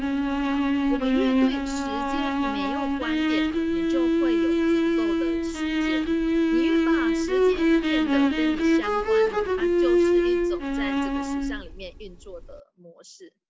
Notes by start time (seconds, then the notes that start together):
0.00 C#4
1.00 C4
1.51 C#4
3.00 D#4
3.53 E4
5.54 D#4
6.06 E4
7.27 F#4
7.58 E4
7.82 D#4
8.06 C#4
8.30 D#4
8.59 E4
8.82 G#4
9.05 A4
9.32 G#4
9.45 F#4
9.59 F4
10.59 C#4